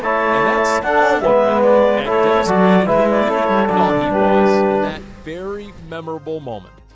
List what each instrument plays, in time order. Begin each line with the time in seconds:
0.00 cello A3, trombone E4, saxophone C#5, clarinet A5
0.82 cello D4, trombone D4, saxophone A4, clarinet F#5
1.20 cello G#3, trombone B3, saxophone B4, clarinet E5
1.61 clarinet D5
2.04 cello A3, trombone E4, saxophone A4, clarinet C#5
2.47 cello F#3, trombone F#4, clarinet D5
2.84 cello G#3, trombone E4, saxophone B4, clarinet E5
3.10 clarinet D5
3.26 cello A3, saxophone A4, clarinet C#5
3.48 cello G3
3.67 cello F#3, trombone D4, clarinet D5
3.87 cello D3
4.08 cello G3, saxophone G4, clarinet B4